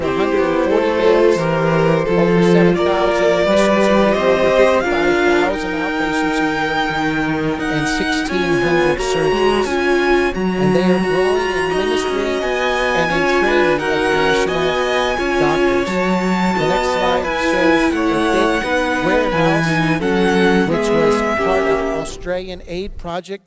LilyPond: <<
  \new Staff \with { instrumentName = "violin" } { \time 4/4 \tempo 4 = 87 c''1 | d''2 dis''4 f''4 | g''2. fis''4 | gis''4 ais''4 gis''4 ais''4~ |
ais''2 gis''2 | fis''4 gis''2 a''4~ | a''4 gis''4 fis''2 | gis''4 fis''4 e''2 | }
  \new Staff \with { instrumentName = "violin" } { \time 4/4 g'4 a'4 ais'4 a'4 | ais'4 b'4 c''4 ais'4~ | ais'1 | cis''1~ |
cis''4 dis''2 cis''8 b'8 | ais'4 dis''4 cis''2 | dis''4 b'4 cis''4 b'4~ | b'4 a'4 gis'4 g'4 | }
  \new Staff \with { instrumentName = "viola" } { \time 4/4 e'4. f'8 g'4 f'4~ | f'4 g'2 f'4 | dis'1 | f'4 fis'4 f'4 fis'4~ |
fis'2. f'4 | fis'2 f'4 fis'4~ | fis'4 e'2 dis'4 | e'8 dis'8 cis'4 b4 cis'4 | }
  \new Staff \with { instrumentName = "cello" } { \time 4/4 c'8 b8 a4 e4 f4 | ais4 g4 c'4 d'4 | dis'2 dis4 dis'4 | cis'8 b8 ais8 gis8 cis'4 fis4 |
fis'8 f'8 dis'8 cis'8 b4 cis'8 d'8 | dis'8 cis'8 b4 cis'4 fis4 | b4 e'4 a4 b4 | e4 fis4 gis4 ais4 | }
>>